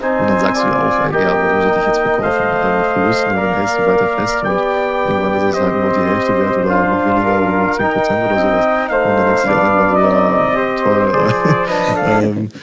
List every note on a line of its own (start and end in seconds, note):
0.00 1.11 C4
0.00 0.56 D#4
0.00 0.54 C5
0.00 1.12 G#5
0.54 1.09 F4
0.54 1.09 D5
1.09 2.22 A#3
1.09 1.65 G4
1.09 3.32 D#5
1.09 2.22 G5
1.65 2.20 D#4
2.22 3.33 A3
2.22 3.34 C5
2.22 4.44 F5
3.32 4.45 A#3
3.32 4.46 A#4
3.32 5.54 D5
4.44 5.56 B3
4.44 6.67 G4
4.44 5.53 G5
5.53 6.67 C4
5.53 7.21 C5
5.53 6.64 D#5
6.67 7.78 D4
6.67 7.78 F4
6.67 7.78 F5
7.23 8.33 A#4
7.78 9.45 D#4
7.78 8.34 D#4
7.78 8.88 G5
8.33 8.89 C4
8.33 8.89 D#5
8.88 9.44 A3
8.88 9.46 C5
8.88 9.95 F5
9.44 10.00 B3
9.44 10.00 D4
9.44 10.56 D5
9.95 11.12 C4
9.95 10.53 D#4
9.95 11.06 D#5
10.53 11.09 G4
10.53 11.66 C5
11.12 12.21 F3
11.12 11.67 G#4
11.12 11.67 D5
11.66 12.21 D4
11.66 11.94 B4
11.66 11.95 D#5
11.94 12.21 A4
11.94 12.21 F5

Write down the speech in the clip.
Und dann sagst du ja auch, ey, ja, warum sollte ich jetzt verkaufen äh, mit Verlusten? Und dann hältst du weiter fest und irgendwann ist es halt nur noch die Hälfte wert oder noch weniger oder nur noch 10 Prozent oder sowas. Und dann denkst du dir auch irgendwann so, ja, toll, ähm,